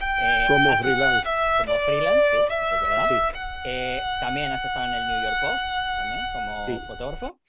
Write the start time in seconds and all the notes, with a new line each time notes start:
0.00 G5
0.82 F#5
1.24 E5
1.66 D5
2.49 E5
3.34 F#5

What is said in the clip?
Eh, como freelance. Como freelance, sí, eso es verdad. Sí. también has estado en el New York Post, también, como fotógrafo.